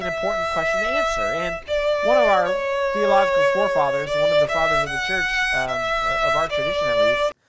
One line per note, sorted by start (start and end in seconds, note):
0.00 1.62 E5
1.67 2.44 D5
2.44 4.06 C#5
4.06 4.47 D5
4.48 4.86 E5
4.86 5.67 F#5
5.68 6.49 E5
6.50 7.31 D5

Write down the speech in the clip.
an important question to answer. And one of our theological forefathers, one of the fathers of the church, um, uh, of our tradition at least,